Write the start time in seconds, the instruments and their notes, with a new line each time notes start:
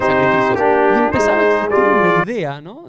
0.00 tuba C4, trombone D#4, horn G4, trumpet C5
0.55 tuba A#3, trombone D4, trumpet G4
1.11 tuba G#3, trombone D#4, horn G#4, trumpet C5
1.70 tuba G3, trombone F4, trumpet D5
1.98 tuba F3